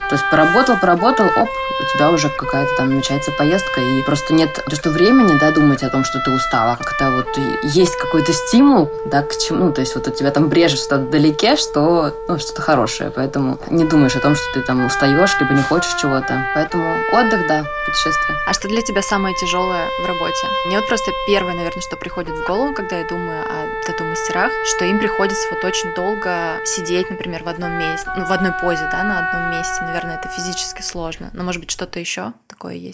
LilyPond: \new Staff \with { instrumentName = "oboe" } { \time 4/4 \tempo 4 = 62 g'4 a'8 c''4 b'8 c''4~ | c''4 d''4 e''4 d''8 a'8 | b'4 a'2.~ | a'2~ a'16 b'4 g'8.~ |
g'16 f'8 g'8 a'4 d''4 c''8.~ | c''2. ais'16 a'8.~ | a'1~ | a'8 g'8 fis'2. | }